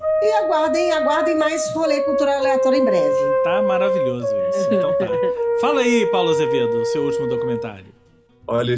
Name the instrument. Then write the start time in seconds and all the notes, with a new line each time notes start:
horn
0.00 D#5
1.82 C#5
2.38 C5
4.20 C#5
5.07 B4
5.36 A#4